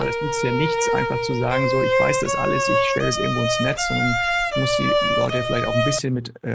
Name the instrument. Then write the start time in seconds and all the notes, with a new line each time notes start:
violin
0.00 A#4
1.49 C5
2.24 C#5
2.99 D#5
3.77 F5
4.51 D5
5.29 D#5